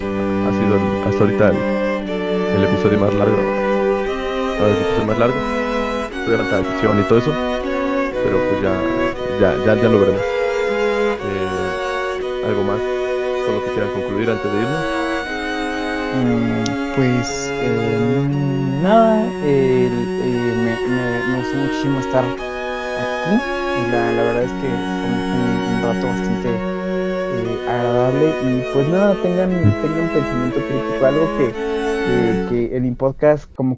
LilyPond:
<<
  \new Staff \with { instrumentName = "violin" } { \time 4/4 \tempo 4 = 59 b'4. c''8 d''4 b'4 | dis''4 e''4 fis''8 e''8 dis''8 cis''8 | b'8 cis''8 dis''4 f''4 fis''4 | dis''2 fis''2 |
f''2 ais''2~ | ais''2 gis''2 | fis''2 cis''4 dis''4~ | dis''4 e''4 cis''4 fis''4 | }
  \new Staff \with { instrumentName = "violin" } { \time 4/4 g'2 a'4 g'4~ | g'8 a'8 b'4 fis'2~ | fis'4 b'2 cis''4 | b'2 cis''4 gis'4~ |
gis'4 cis''2.~ | cis''4 ais'4 dis''4 cis''8 gis'8 | ais'2. b'4~ | b'2. a'4 | }
  \new Staff \with { instrumentName = "viola" } { \time 4/4 d'1 | c'4 b4 cis'4 b8 cis'8 | dis'8 e'8 fis'4 gis'4 fis'4~ | fis'2~ fis'8 e'8 dis'4 |
cis'4 gis'4 fis'2~ | fis'2. f'4 | cis'2 fis'2~ | fis'4 e'2 cis'4 | }
  \new Staff \with { instrumentName = "cello" } { \time 4/4 g,4 g4 fis4 g4 | c'8 ais8 gis4 ais4 b4 | b,4 b4 ais8 gis8 ais4 | b2 ais4 c'4 |
cis'4 cis4 fis2 | fis'8 f'8 dis'8 cis'8 b4 cis'4 | fis2. b4 | a4 gis4 a8 gis8 a8 fis8 | }
>>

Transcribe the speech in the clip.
ha sido hasta ahorita el, el episodio más largo. El episodio más largo. Todavía falta edición y todo eso. Pero pues ya, ya, ya, ya lo veremos. Eh, ¿Algo más con lo que quieran concluir antes de irnos? Mm, pues eh, nada, eh, me, me, gustó muchísimo estar aquí. La, la verdad es que fue un, rato bastante eh, agradable y pues nada, tengan, mm. tengan pensamiento crítico, algo que, que, que en mi podcast como